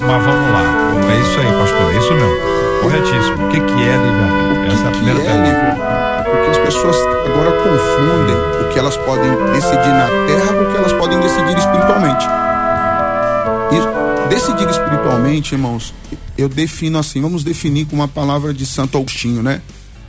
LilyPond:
<<
  \new Staff \with { instrumentName = "flute" } { \time 4/4 \tempo 4 = 125 b'2 d''4 e''4 | d''8 cis''2~ cis''8 b'4~ | b'2. fis''4 | e''2 dis''4 e''4~ |
e''2. c''4 | f''4 d''2 c''4 | d''4 e''2 d''4 | cis''4 b'2 cis''4 | }
  \new Staff \with { instrumentName = "oboe" } { \time 4/4 fis'2 b'2~ | b'2 ais'4 b'4~ | b'2. a'4 | b'4 cis''4 b'2~ |
b'2. a'8 b'8 | c''2 b'4 g'4~ | g'8 f'8 e'2.~ | e'4 fis'4 e'2 | }
  \new Staff \with { instrumentName = "clarinet" } { \time 4/4 d'2. g'4 | fis'4 g'4 fis'8 e'8 d'4~ | d'2.~ d'8 cis'8 | b4 fis'2 gis'4~ |
gis'2. e'4 | a'4 g'4. f'8 e'4 | b1 | a4. gis16 fis16 gis4 e4 | }
  \new Staff \with { instrumentName = "bassoon" } { \time 4/4 b4. a8 g8 fis8 g8 a8 | b4 e4 fis4 g4~ | g2. d'4 | gis4 ais4 b4 e4~ |
e2. a8 g8 | f4 g2 c4 | g4 gis2. | a4 d4 e4 a,4 | }
>>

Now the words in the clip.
Mas vamos lá. É isso aí, pastor. É isso mesmo. Corretíssimo. O que que é livre-arbítrio? O que, Essa é a que primeira é pergunta. livre-arbítrio? Porque as pessoas agora confundem o que elas podem decidir na terra com o que elas podem decidir espiritualmente. E decidir espiritualmente, irmãos, eu defino assim, vamos definir com uma palavra de Santo Agostinho, né?